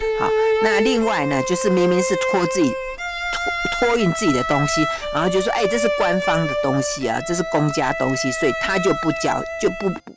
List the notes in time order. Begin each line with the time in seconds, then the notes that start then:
0.00 A4
1.00 C5
2.97 F5
3.98 E5
5.00 D5
7.01 E5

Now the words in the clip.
好，那另外呢，就是明明是托自己。托托运自己的东西，然后就说：“哎，这是官方的东西啊，这是公家东西，所以他就不缴，就不